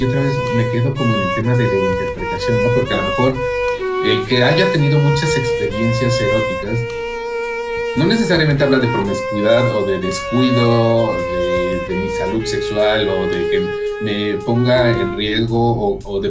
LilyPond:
\new Staff \with { instrumentName = "violin" } { \time 4/4 \tempo 4 = 126 b'2 cis''4 b'4~ | b'8 ais'8 b'4 cis''4 b'4 | fis'4 b'4 ais'2 | c''2 ais'2~ |
ais'2 gis'8 ais'8 c''4~ | c''4 cis''2 c''4~ | c''4 ais'4 gis'2~ | gis'2~ gis'8 fis'8 f'4 | }